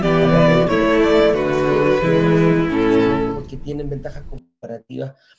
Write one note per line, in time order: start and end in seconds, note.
0.00 0.68 E3
0.00 0.67 B3
0.00 0.33 G4
0.00 0.67 D5
0.34 0.50 B4
0.51 0.68 F#4
0.67 1.68 A3
0.67 1.33 A3
0.67 1.34 E4
0.67 1.01 C#5
1.03 1.34 D5
1.33 1.99 D3
1.33 2.01 F#4
1.33 2.67 B4
1.71 1.83 G#3
1.83 1.99 F#3
2.01 2.67 E3
2.01 2.69 G#3
2.01 3.35 E4
2.68 3.35 A2
2.68 3.36 C#4
2.68 3.38 A4